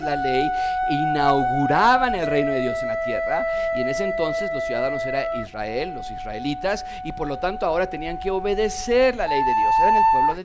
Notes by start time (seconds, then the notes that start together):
0.00 F#5
2.18 E5
5.45 F#5
9.24 A5